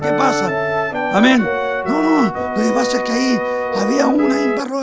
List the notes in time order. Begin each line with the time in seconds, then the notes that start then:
0.00 D4 A4 D5 F#5
0.47 C#4 E5 A5
0.91 B3 D4 D5 G5
1.18 E4
1.37 A#3 F#4 C#5 F#5
1.83 F#3 A#4 E5
2.31 B4 D#5
2.37 B3
3.69 A#3
4.17 G#3 G#4 E5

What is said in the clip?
¿Qué pasa? Amén. No, no, lo que pasa es que ahí había una en Barro